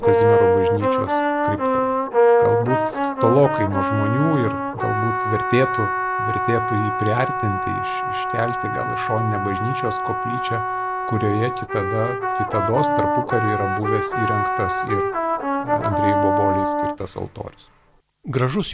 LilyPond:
\new Staff \with { instrumentName = "trombone" } { \time 4/4 \tempo 4 = 113 ais4. c'8 d'4 c'4 | ais4 dis'8 cis'8 c'8 dis'8 cis'4~ | cis'4 fis'2.~ | fis'1~ |
fis'1~ | fis'2 g'4 fis'8 e'8 | d'4 fis'4 g'8 fis'4. | g'8 e'8 cis'8 d'16 e'16 d'2 | }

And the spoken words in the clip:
Kazimiero bažnyčios kriptoje. Galbūt tolokai nuo žmonių ir galbūt vertėtų, vertėtų jį priartinti, iš, iškelti gal iš šoninę bažnyčios koplyčią kurioje kitada, kitados tarpukariu yra buvęs įrengtas ir e, Andrėjai Boboliai skirtas altorius. Gražus